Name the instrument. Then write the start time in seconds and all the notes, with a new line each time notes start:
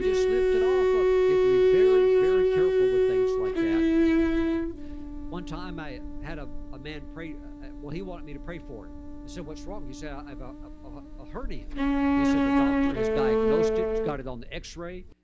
viola
0.00 F#4
3.55 E4
4.71 D4
11.76 C#4
12.95 A3